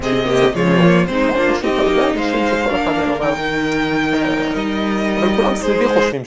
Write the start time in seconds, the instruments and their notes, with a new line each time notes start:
0.00 cello C3, viola C4, violin G#4 D#5
0.24 viola A#3, violin G4
0.54 cello F3, viola G#3, violin F4 C#5
0.80 viola A#3
1.06 cello G#3, viola C4, violin C5
1.12 violin D#4
1.35 cello A#3, viola D4, violin F4
1.60 cello C4, viola D#4, violin G4 D#5
1.86 cello A#3
2.16 cello G#3, violin C5 F5
2.68 cello A#3, viola D4, violin A#4
3.19 cello D#3, viola D#4, violin G5
4.53 cello G3, violin D#5
5.61 cello G#3, violin G#4 C5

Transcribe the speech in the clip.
שהתייצב מולו, היה פשוט הרבה אנשים שכל אחד מהם אמר, אה, אבל כולם סביבי חושבים